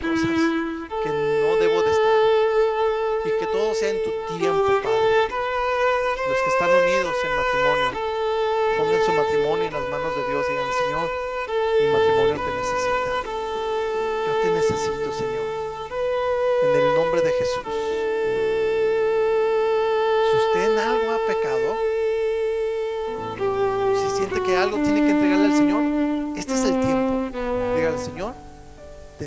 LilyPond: \new Staff \with { instrumentName = "violin" } { \time 4/4 \tempo 4 = 68 e'4 a'2.~ | a'4 g'8 a'8 b'4 c''4 | b'4 a'2 b'4~ | b'4 a'4 b'4 a'4~ |
a'2 b'2 | a'1~ | a'2~ a'8 g'4 fis'8 | d'2 c'4 b4 | }